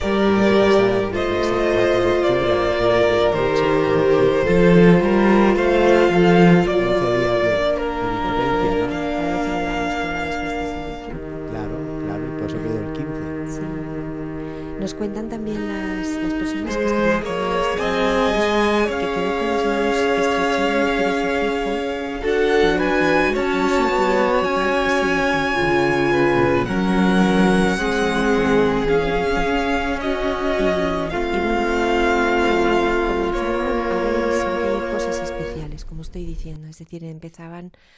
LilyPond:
<<
  \new Staff \with { instrumentName = "violin" } { \time 4/4 \tempo 4 = 54 d''4 dis''4 d''4 c''4~ | c''4 f''4 d''4 ais'4 | f''2 dis''2~ | dis''1 |
gis''4 f''2. | fis''8 gis''8 a''4 gis''2 | fis''2 f''4 dis''4 | f''2 cis''2 | }
  \new Staff \with { instrumentName = "violin" } { \time 4/4 ais'4 c''4. ais'4. | a'8 ais'8 c''8 a'8 ais'2~ | ais'1~ | ais'2. c''8 cis''8 |
dis''4 cis''2. | a'8 b'8 cis''2~ cis''8 b'8 | ais'4 gis'2 fis'4 | f'1 | }
  \new Staff \with { instrumentName = "viola" } { \time 4/4 g'4 f'2 g'4 | f'2~ f'8. d'4~ d'16~ | d'2 g'2~ | g'2. gis'4~ |
gis'1 | fis'2. f'4 | cis'4 c'4 cis'2 | c'2 ais2 | }
  \new Staff \with { instrumentName = "cello" } { \time 4/4 g4 a4 ais4 dis4 | f8 g8 a8 f8 ais2~ | ais2 dis2~ | dis2 dis'4 gis8 ais8 |
c'8 gis8 cis'2. | d'4 cis'8 b8 cis'4 cis4 | fis4 gis4 cis'2 | a2 ais2 | }
>>